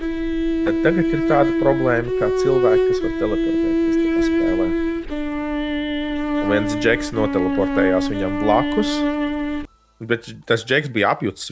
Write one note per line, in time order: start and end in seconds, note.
0.00 2.03 E4
2.05 3.00 F#4
3.00 5.03 E4
5.09 7.13 D4
7.13 8.12 C#4
8.12 9.64 D4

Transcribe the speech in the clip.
tad tagad ir tāda problēma, kā cilvēki, kas var teleportēties tajā spēlē. Un viens džeks noteleportējās viņam blakus. Bet tas džeks bija apjucis.